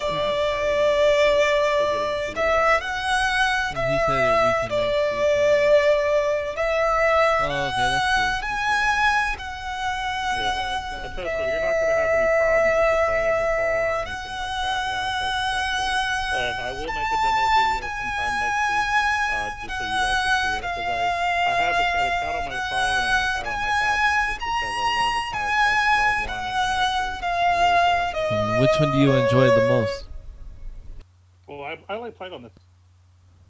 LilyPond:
\new Staff \with { instrumentName = "violin" } { \time 4/4 \tempo 4 = 64 d''2~ d''8 e''8 fis''4 | e''4 d''2 e''4 | fis''4 gis''4 fis''2 | e''2. fis''4~ |
fis''2 a''4 gis''4~ | gis''4 fis''4 f''2 | fis''4 gis''4 ais''4 gis''4 | fis''4 f''4 dis''4 cis''4 | }